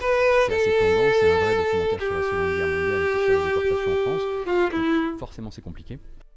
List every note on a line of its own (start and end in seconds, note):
0.00 0.49 B4
0.49 1.98 A4
1.99 4.45 G4
4.45 4.70 F4
4.71 5.21 E4